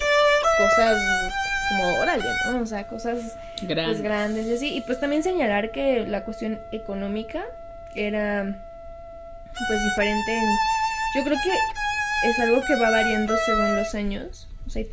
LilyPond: \new Staff \with { instrumentName = "violin" } { \time 4/4 \tempo 4 = 138 d''4 e''4 fis''4 g''4~ | g''4 fis''4 e''2~ | e''1~ | e''1~ |
e''1~ | e''2 fis''4 a''4~ | a''2 gis''8 a''8 gis''4~ | gis''4 fis''4. e''4. | }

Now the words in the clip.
cosas como órale, ¿no? O sea, cosas pues, grandes. grandes y así. Y pues también señalar que la cuestión económica era pues diferente en... Yo creo que es algo que va variando según los años. O sea,